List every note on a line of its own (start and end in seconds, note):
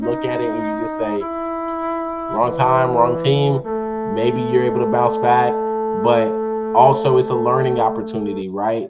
0.00 1.19 D#4
1.19 2.39 E4
2.41 3.61 E3
3.63 8.42 A3